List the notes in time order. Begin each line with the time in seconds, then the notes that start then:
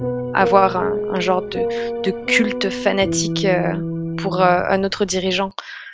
0.00 B3
0.40 A#3
0.75 G#3
1.54 A#3
2.25 B3
3.01 E3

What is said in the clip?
avoir un, genre de, culte fanatique euh, pour euh, un autre dirigeant,